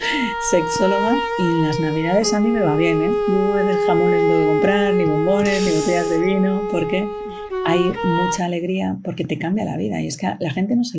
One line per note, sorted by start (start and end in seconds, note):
0.01 2.21 A#4
2.22 7.49 G#4
7.49 7.93 F#4
7.94 8.38 A#4